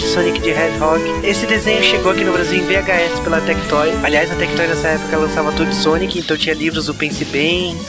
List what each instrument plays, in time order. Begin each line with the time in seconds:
0.00 cello A2, viola C#4, violin E4 A4
0.39 cello A3, viola E4, violin A4 C#5
0.80 cello G#3, violin B4
1.22 cello A3, violin A4 C#5
1.61 cello B3, viola F#4, violin B4 D5
2.01 cello C#4, viola E4, violin A4 E5
2.43 viola D4, cello D4, violin F#5
2.84 cello B3, violin B4
3.26 cello G3, violin E5
3.64 cello A3, viola C#4, violin A4
4.06 cello D3, viola D4, violin F#5
4.91 cello G3, violin A#4 G5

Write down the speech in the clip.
de Sonic de Hedgehog. Esse desenho chegou aqui no Brasil em VHS pela Tectoy. Aliás, a Tectoy nessa época lançava tudo de Sonic, então tinha livros do Pense Bem,